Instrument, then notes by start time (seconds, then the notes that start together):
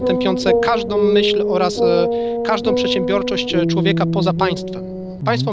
tuba
0.00 B3
0.45 A#3
0.87 G#3
1.76 A#3
2.64 B3
3.50 E3
4.37 F#3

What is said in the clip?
tępiące każdą myśl oraz każdą przedsiębiorczość człowieka poza państwem. Państwo